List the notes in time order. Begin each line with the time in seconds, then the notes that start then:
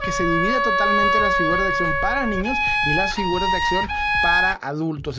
0.00 C#5
2.44 G#5
3.16 A#5
3.88 G#5